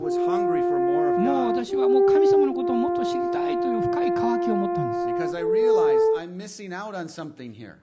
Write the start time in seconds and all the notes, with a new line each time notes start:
0.00 F4
1.68 G4
2.49 F4
5.37 A4